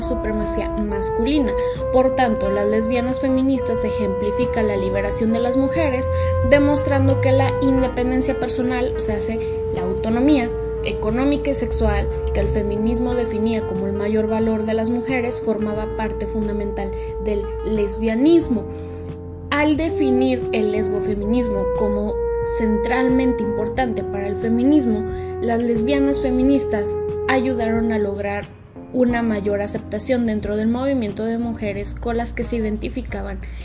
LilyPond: \new Staff \with { instrumentName = "horn" } { \time 4/4 \tempo 4 = 68 e'4 a'8 b'8 c''2 | b'2 c''2 | b'4 a'2.~ | a'1~ |
a'1~ | a'2~ a'8 g'8 fis'4 | b'4 ais'2 fis'4~ | fis'4 gis'2. | }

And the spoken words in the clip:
supremacía masculina. Por tanto, las lesbianas feministas ejemplifican la liberación de las mujeres, demostrando que la independencia personal, o sea, la autonomía, económica y sexual que el feminismo definía como el mayor valor de las mujeres formaba parte fundamental del lesbianismo. Al definir el lesbofeminismo como centralmente importante para el feminismo, las lesbianas feministas ayudaron a lograr una mayor aceptación dentro del movimiento de mujeres con las que se identificaban